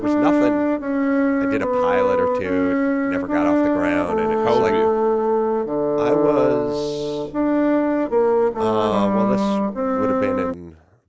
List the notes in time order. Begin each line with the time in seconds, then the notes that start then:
0.00 D4
0.80 C#4
1.60 B3
2.43 C#4
3.27 D4
4.07 A3
5.65 D3
7.32 D4
8.10 A#3
8.54 A3
8.90 G3
9.74 C4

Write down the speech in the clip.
was nothing. I did a pilot or two. It never got off the ground, and it How was old like were you? I was. Uh, well, this would have been in